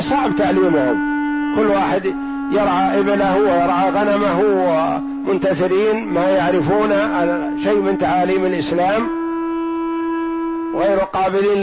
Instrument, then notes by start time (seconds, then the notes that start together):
clarinet
0.00 D4
2.00 C#4
6.00 D4
8.99 E4